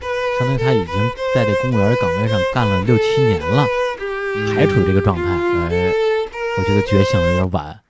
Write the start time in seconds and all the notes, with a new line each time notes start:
0.01 B4
0.57 A4
0.86 B4
1.16 C5
1.71 B4
2.26 C5
2.56 B4
2.86 A4
3.40 B4
3.98 G4
5.15 F4
5.70 A4
6.32 A#4
6.86 C5